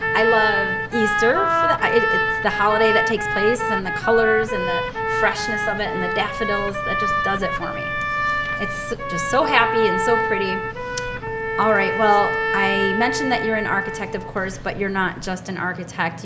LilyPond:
\new Staff \with { instrumentName = "oboe" } { \time 4/4 \tempo 4 = 134 a'2 gis'4 e'4 | a'4. gis'8 a'4 gis'4 | a'8 gis'8 fis'4 b'4 a'4 | gis'4 a'4 cis''4 d''4~ |
d''8 cis''8 d''2. | cis''4 a'2. | b'4 a'2.~ | a'1 | }